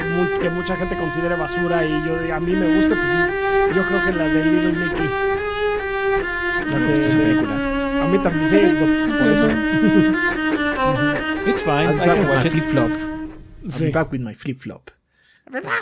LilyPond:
\new Staff \with { instrumentName = "cello" } { \time 4/4 \tempo 4 = 145 g'4 f'2.~ | f'2 dis'4 f'4 | g'4 f'4 dis'4. f'8 | g'4 gis'4 g'4 f'4 |
dis'2 cis'2 | dis'2 d'4 dis'4~ | dis'8 f'8 dis'8 d'8 c'8 d'8 dis'8 g'8 | gis'4 g'8 f'8 dis'2 | }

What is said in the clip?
que mucha gente considere basura y yo a mí me guste, pues yo creo que la de Little Nicky. No me de- gusta esa de- película. A mí también, sí, no, pues por eso. It's fine. I'll I back can with my watch it. flip flop. I'll Sí. be back with my flip flop.